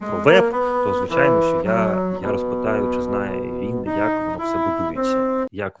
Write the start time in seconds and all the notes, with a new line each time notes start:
0.01 G#3
0.27 A#3
0.51 B3
1.09 E3
1.64 F#3
2.21 B2
3.85 D#4
4.38 E4
4.94 C4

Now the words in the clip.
про веб, то звичайно, що я я розпитаю, чи знає він, як воно все будується, як